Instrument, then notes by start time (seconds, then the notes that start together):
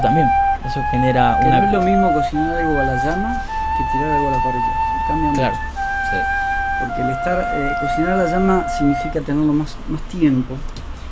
flute
0.00 G5
0.62 G#5
1.17 G5
1.72 F5
2.33 G5
3.46 A5
5.75 G5
6.88 F5